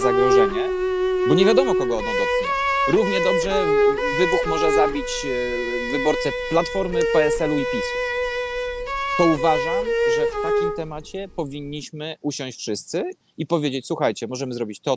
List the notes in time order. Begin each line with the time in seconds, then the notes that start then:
0.00 G4
0.50 F#4
1.99 B4
2.43 C#5
2.96 B4
3.50 G#4
3.97 B4
4.44 G#4
4.94 B4
6.92 A#4
7.39 B4
8.86 C#5
9.36 B4
9.85 A#4
10.31 G#4